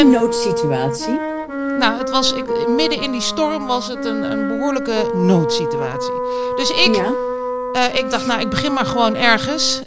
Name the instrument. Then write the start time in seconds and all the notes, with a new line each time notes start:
bassoon
0.00 A#3
0.98 D#4
1.47 C#4
1.98 C4
2.46 A#3
2.95 G#3
3.92 C#4
4.94 A#3
5.90 B3
7.89 C4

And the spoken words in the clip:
een noodsituatie. Nou, het was, ik, midden in die storm was het een, een behoorlijke noodsituatie. Dus ik, Ja. Eh, ik dacht, nou, ik begin maar gewoon ergens.